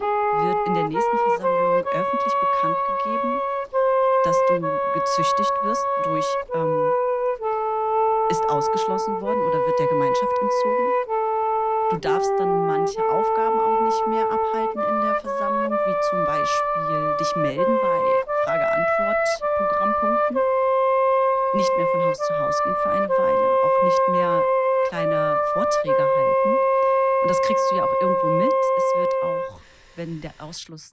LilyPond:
\new Staff \with { instrumentName = "saxophone" } { \time 4/4 \tempo 4 = 65 gis'4 ais'8 c''8 cis''2 | c''4 cis''2 b'4 | a'2 b'2 | a'4 g'4 a'2 |
d''8 cis''8 d''2 c''8. d''16 | e''4 d''4 c''2 | d''4 c''2 d''4 | c''1 | }